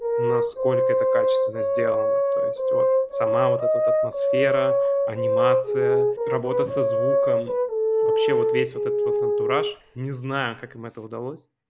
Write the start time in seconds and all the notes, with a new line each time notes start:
0.00 A#4
0.55 C5
1.52 C#5
2.55 C5
3.10 C#5
3.59 D#5
4.11 C#5
5.14 C5
5.64 G#4
6.17 A#4
6.43 B4
6.67 C#5
7.45 B4
7.68 A4
8.72 G#4